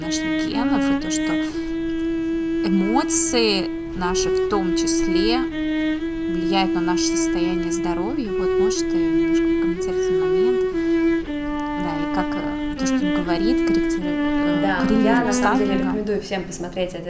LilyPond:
\new Staff \with { instrumentName = "viola" } { \time 4/4 \tempo 4 = 120 dis'4 cis'4 dis'4 e'4~ | e'1 | fis'4 e'2 dis'4 | e'1~ |
e'8 fis'4 e'2 fis'8~ | fis'4. e'4 d'4.~ | d'4. c'8 d'8 e'4. | d'4. c'4 b8 c'4 | }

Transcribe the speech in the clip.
наших генов, и то, что эмоции наши в том числе влияют на наше состояние здоровья. Вот, может, ты немножко прокомментировать этот момент. Да, и как э, то, что он говорит, корректирует. Э, да, я на самом деле рекомендую всем посмотреть это